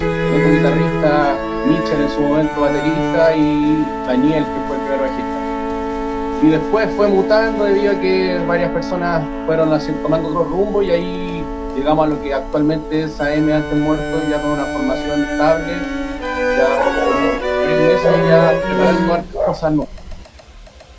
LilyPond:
<<
  \new Staff \with { instrumentName = "violin" } { \time 4/4 \tempo 4 = 100 b'2 cis''2 | fis''2 e''2~ | e''1~ | e''1~ |
e''1~ | e''2 fis''2~ | fis''2. g''4 | fis''8 e''8 d''4 cis''2 | }
  \new Staff \with { instrumentName = "violin" } { \time 4/4 gis'2 a'2~ | a'1~ | a'1~ | a'1~ |
a'1~ | a'1~ | a'2. b'4 | cis''4 b'2 ais'4 | }
  \new Staff \with { instrumentName = "viola" } { \time 4/4 e'1 | d'2 cis'2~ | cis'1~ | cis'1~ |
cis'1~ | cis'2 d'2~ | d'1 | cis'4 fis'4 g'4 fis'8 e'8 | }
  \new Staff \with { instrumentName = "cello" } { \time 4/4 e2 a2 | d2 a2~ | a1~ | a1~ |
a1~ | a2 d2~ | d4 d'4 cis'4 b4 | ais4 b4 e4 fis4 | }
>>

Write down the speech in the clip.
el otro guitarrista, Mitchell en su momento baterista y Daniel, que fue el primer bajista. Y después fue mutando debido a que varias personas fueron así, tomando otro rumbo y ahí llegamos a lo que actualmente es AM Antes Muertos, ya con una formación estable, ya por varios meses y ya preparando cosas nuevas.